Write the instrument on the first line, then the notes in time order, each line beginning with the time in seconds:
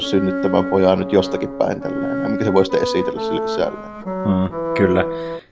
bassoon
0.00 C#4
0.91 C#3
1.79 C#4
2.68 B3
3.15 A3
3.60 G#3
4.04 F#3
4.49 E3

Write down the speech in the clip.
synnyttämään pojan nyt jostakin päin tällainen, mikä se voi sitten esitellä sille isälleen. Mm, kyllä.